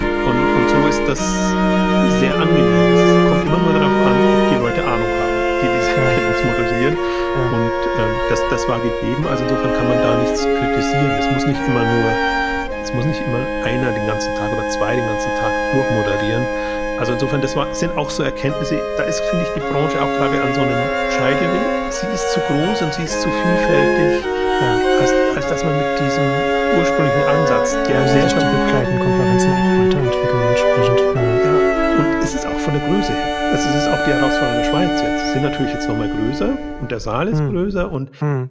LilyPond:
<<
  \new Staff \with { instrumentName = "violin" } { \time 4/4 \tempo 4 = 52 ais'4 dis''4 d''4 dis''4 | f''2 cis''2 | dis''4 f''4 g''4 gis''4~ | gis''1 |
dis''4 f''2 fis''4 | gis''4 fis''4 f''2 | fis''4 a''4 d''4 e''4 | fis''1 | }
  \new Staff \with { instrumentName = "violin" } { \time 4/4 f'4 ais'4 gis'4 ais'4 | c''2 ais'2 | gis'2 ais'4 c''4~ | c''1~ |
c''4 cis''2. | c''4 ais'8 c''8 cis''2~ | cis''2 b'4 a'4~ | a'1 | }
  \new Staff \with { instrumentName = "viola" } { \time 4/4 d'4 dis'4 f'4 fis'4 | f'1 | dis'4 cis'2 dis'4~ | dis'1 |
gis'2. ais'4 | dis'8 f'8 fis'4 gis'2 | cis'4 fis'4. g'8 fis'8 e'8 | d'1 | }
  \new Staff \with { instrumentName = "cello" } { \time 4/4 gis4 fis4 f4 g4 | a2 ais2 | c'4 cis'4 ais4 gis4~ | gis1~ |
gis4 cis'4 c'4 ais4 | gis4 dis'4 cis'4. b8 | a8 gis8 fis4 b4 cis'4 | d'1 | }
>>